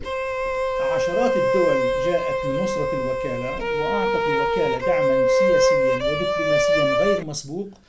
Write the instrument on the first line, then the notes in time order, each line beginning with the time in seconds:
violin
0.04 C5
3.59 A#4
4.80 C5
6.00 D5